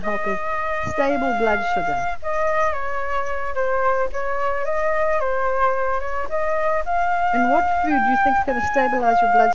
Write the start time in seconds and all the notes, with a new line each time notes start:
0.02 D#5
1.08 F5
2.22 D#5
2.72 C#5
3.54 C5
4.12 C#5
4.65 D#5
5.20 C5
6.00 C#5
6.29 D#5
6.85 F5
7.89 G5
8.46 G#5
9.01 F5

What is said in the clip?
help is stable blood sugar. And what food do you think is going to stabilize your blood